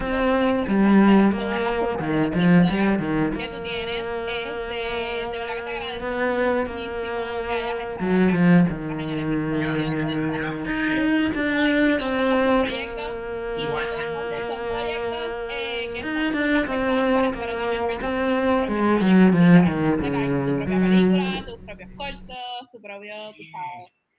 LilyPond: \new Staff \with { instrumentName = "cello" } { \time 4/4 \tempo 4 = 90 c'4 g4 ais4 dis8 f8 | g8 dis8 ais2.~ | ais4 b4 ais2 | fis8 f8 dis2. |
dis'4 d'4 c'4 ais4~ | ais1 | dis'8 d'8 c'4 ais4 c'4 | gis8 fis8 f8 dis8 cis4 fis4 | }